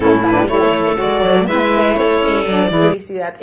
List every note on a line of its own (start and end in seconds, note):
0.00 0.48 A2
0.00 0.25 C#4
0.00 0.47 E4
0.00 0.23 A4
0.26 0.47 D4
0.26 0.48 B4
0.47 0.97 A3
0.47 0.96 E4
0.47 1.47 A4
0.47 0.97 C#5
0.96 1.22 G#3
0.96 1.45 F#4
0.96 1.46 D5
1.22 1.47 F#3
1.45 1.96 G#3
1.45 2.44 E4
1.45 1.96 B4
1.45 1.95 E5
1.95 2.21 A3
1.95 2.70 A4
1.95 2.44 C#5
2.21 2.45 C#4
2.47 2.71 F#3
2.47 2.69 D4
2.47 2.94 D5
2.69 2.94 E3
2.69 2.94 E4
2.69 2.94 G#4